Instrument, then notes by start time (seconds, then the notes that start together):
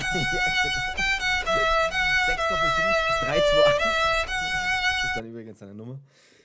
violin
0.00 F#5
0.97 G5
1.19 F#5
1.45 E5
1.90 F#5
2.37 E5
3.31 D5
3.78 E5
4.27 F#5